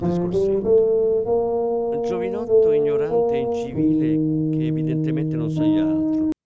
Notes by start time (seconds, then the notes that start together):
0.01 F3
0.32 G3
0.64 A3
1.25 A#3
2.47 A3
3.09 A#3
3.73 D#3
5.56 D#4